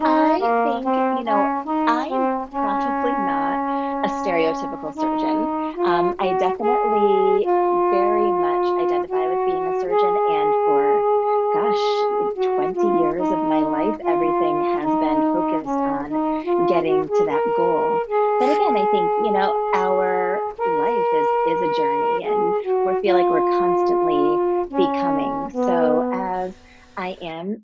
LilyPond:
\new Staff \with { instrumentName = "saxophone" } { \time 4/4 \tempo 4 = 73 dis'8 ais8 c'8 cis'8 dis'8 c'8 cis'4~ | cis'2 dis'4 f'8 fis'8 | gis'4 f'2 fis'4 | gis'2. fis'8 f'8 |
dis'4 f'4 dis'4 cis'8 dis'8 | f'8 fis'16 gis'16 ais'4 gis'2~ | gis'4 ais'2 gis'8 fis'8 | f'2 cis'4 b4 | }